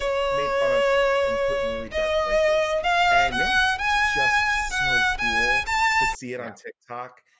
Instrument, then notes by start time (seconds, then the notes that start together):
violin
0.00 C#5
1.91 D#5
2.83 F5
3.31 F#5
3.78 G#5
4.70 F#5
5.18 G#5
5.66 A5